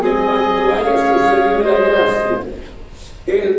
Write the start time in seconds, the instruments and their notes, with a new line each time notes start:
0.00 bassoon C4, clarinet G#4, oboe D#5, flute G#5
0.82 bassoon C#4, oboe C#5, flute F5
1.59 bassoon G#3, oboe C5, flute D#5